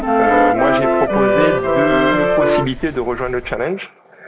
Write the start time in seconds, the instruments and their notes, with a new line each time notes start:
0.00 bassoon A3, clarinet C4, oboe A4, flute F5
0.26 bassoon B3, clarinet D4
0.54 bassoon C4, clarinet E4, oboe G4, flute E5
0.79 clarinet F4, oboe A4
1.06 bassoon G3, clarinet G4, oboe B4, flute D5
1.34 bassoon F3
1.62 bassoon E3, oboe C5, flute E5
1.87 bassoon C3
2.10 bassoon F3, clarinet A4, flute D5
2.35 bassoon D3, clarinet F4, oboe B4
2.51 oboe A4